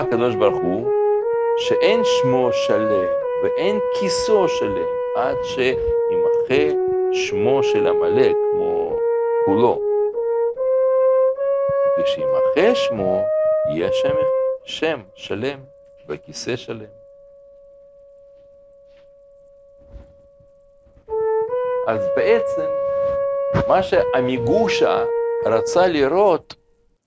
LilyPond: \new Staff \with { instrumentName = "horn" } { \time 4/4 \tempo 4 = 74 fis'4 gis'8 ais'8 b'4 cis''4 | b'2. ais'4 | fis'4 gis'2 ais'4 | gis'8 ais'8 c''4 cis''4 c''8 cis''8 |
dis''4 c''4 cis''2~ | cis''1~ | cis''2 a'8 b'8 cis''4~ | cis''4. b'8 ais'2 | }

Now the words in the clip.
הקדוש ברוך הוא שאין שמו שלם ואין כיסו שלם עד שימחה שמו של עמלק כמו כולו. וכשימחה שמו, יהיה שם, שם שלם וכיסא שלם. אז בעצם מה שעמיגושה רצה לראות